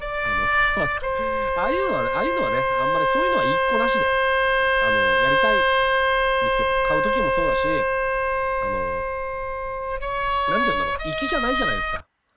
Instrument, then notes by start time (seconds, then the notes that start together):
oboe
0.00 D5
1.01 C5
10.00 C#5
10.98 D#5